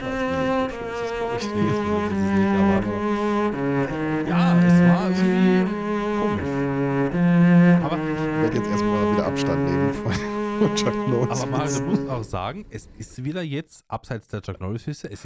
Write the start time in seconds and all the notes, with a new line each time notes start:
0.00 C4
0.69 A#3
1.40 G#3
2.11 G3
2.82 G#3
3.52 C#3
3.89 D#3
4.29 F3
4.99 F#3
5.67 G#3
6.40 C#3
7.12 F3
7.81 D#3
8.52 G#3
9.25 C#3
9.94 G#3
11.39 C#3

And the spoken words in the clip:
Weiß, nee, so schlimm ist es, glaube ich. Nee, so schlimm ist es nicht, aber, aber äh, ja, es Ja. war irgendwie äh, komisch. ich werde jetzt erstmal wieder Abstand nehmen von, von Chuck Norris. Aber Mario, du musst auch sagen, es ist wieder jetzt, abseits der Chuck Norris-Wisse, es